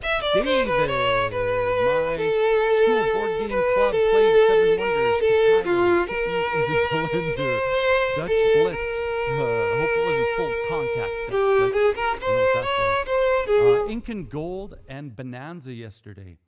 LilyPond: \new Staff \with { instrumentName = "violin" } { \time 4/4 \tempo 4 = 138 e''8 d''8 c''8 b'8 cis''4 b'4~ | b'4 a'2. | b'4 a'2 ais'4 | a'4 f'4 ais'2~ |
ais'4 c''2 a'4 | ais'1~ | ais'2 g'4 gis'8 ais'8 | c''4 cis''4 c''4 gis'4 | }